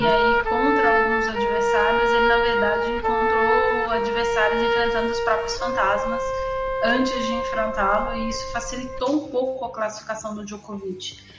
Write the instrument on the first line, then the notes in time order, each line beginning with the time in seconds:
oboe
0.00 A#4
0.44 A4
1.34 A#4
3.02 A4
3.90 A#4
5.58 C5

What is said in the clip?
e aí, contra alguns adversários, ele na verdade encontrou adversários enfrentando os próprios fantasmas antes de enfrentá-lo, e isso facilitou um pouco a classificação do Djokovic.